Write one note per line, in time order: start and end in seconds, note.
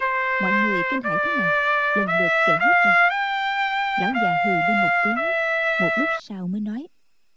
0.00 1.03 C5
1.03 2.07 D5
2.07 2.59 E5
2.59 3.10 F5
3.10 4.13 G5
4.14 5.15 F5
5.15 6.19 E5